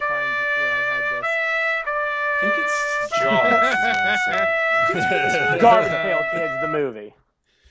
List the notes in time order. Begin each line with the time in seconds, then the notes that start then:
0.00 D5
1.22 E5
1.85 D5
3.11 E5
3.71 F#5
4.32 E5
4.94 F#5
5.58 E5